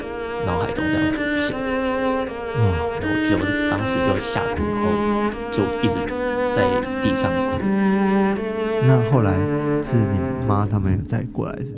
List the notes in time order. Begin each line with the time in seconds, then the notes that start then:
0.00 A#3
0.76 D#4
1.16 D4
1.51 C4
2.26 A#3
3.01 D#4
3.40 D4
3.78 C4
4.18 A#3
4.57 G#3
5.32 A#3
6.08 B3
6.83 C4
7.61 G3
8.36 A3
9.13 D3
9.85 C3